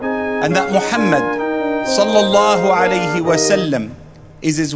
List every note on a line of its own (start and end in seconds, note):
0.00 0.46 C4
0.00 0.47 D#4
0.00 0.92 G#4
0.00 0.47 G#5
0.47 0.93 C#4
0.47 0.71 C#4
0.47 0.72 F5
0.72 0.93 D#4
0.72 0.93 F#5
0.92 1.38 D4
0.92 1.37 F4
0.92 1.85 A#4
0.92 1.39 G#5
1.37 2.76 D#4
1.37 1.59 D#4
1.37 2.31 G5
1.59 1.82 D4
1.85 2.06 C4
1.85 2.76 C5
2.06 2.30 A#3
2.31 2.76 G#3
2.31 3.23 F5
2.76 3.22 A#3
2.76 3.22 D4
2.76 2.99 A#4
2.99 3.22 G#4
3.22 3.69 D#3
3.22 3.68 A#3
3.22 3.70 G4
3.22 3.70 D#5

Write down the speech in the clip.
and that Muhammad sallallahu alayhi wasallam is his